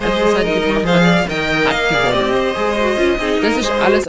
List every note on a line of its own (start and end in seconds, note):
0.00 0.62 G#3
0.00 0.43 G#4
0.00 0.41 C5
0.00 0.86 D#5
0.43 0.83 D#4
0.43 0.85 A#4
0.65 0.82 G3
0.82 1.24 F3
0.82 1.25 G#4
0.82 1.03 C5
0.82 1.28 F5
1.03 1.24 D5
1.28 1.70 D#3
1.28 1.92 A#4
1.28 1.91 D#5
1.28 1.70 G5
1.70 2.11 A#3
1.70 2.12 F5
1.91 2.13 G#4
1.91 2.33 D5
2.11 2.54 C4
2.11 2.55 G4
2.11 4.03 D#5
2.33 3.18 C5
2.55 2.96 G#3
2.55 2.76 G#4
2.80 2.96 F#4
2.96 3.18 C#4
2.96 3.18 F4
3.18 3.38 C4
3.18 3.62 D#4
3.18 3.41 G#4
3.38 3.59 A#3
3.38 3.61 A#4
3.59 4.02 G#3
3.59 3.82 G#4
3.59 4.04 C5
3.82 4.03 F#4